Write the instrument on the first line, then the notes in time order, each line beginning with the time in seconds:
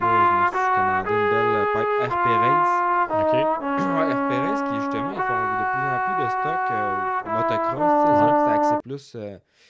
trombone
0.00 F4
0.52 F#4
1.05 G#4
2.10 F4
3.09 D#4
3.60 C#4
5.17 F#4
7.25 E4
7.77 D4